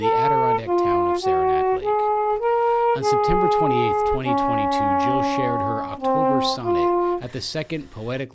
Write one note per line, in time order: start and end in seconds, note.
0.00 0.60 A4
0.63 1.19 F4
1.19 1.79 F#4
1.81 2.39 G#4
2.39 2.98 A#4
2.98 4.18 G#4
4.19 5.97 C#4
5.97 6.57 C4
6.61 7.21 F4